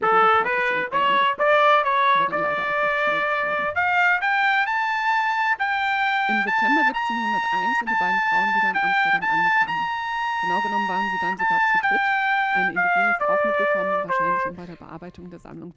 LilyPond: \new Staff \with { instrumentName = "trumpet" } { \time 4/4 \tempo 4 = 132 a'4 b'4 cis''4 d''4 | cis''4 d''2.~ | d''16 f''4 g''4 a''4.~ a''16~ | a''16 g''2 a''4 ais''8.~ |
ais''4~ ais''16 a''2 g''8.~ | g''16 a''4 ais''2~ ais''8.~ | ais''4 a''4 g''2 | f''4 d''2 c''4 | }